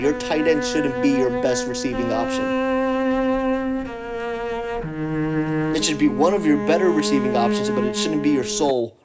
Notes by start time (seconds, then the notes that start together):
0.00 B3
1.92 C4
3.85 A#3
4.83 D#3
5.78 G#3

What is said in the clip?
Your tight end shouldn't be your best receiving option. It should be one of your better receiving options, but it shouldn't be your sole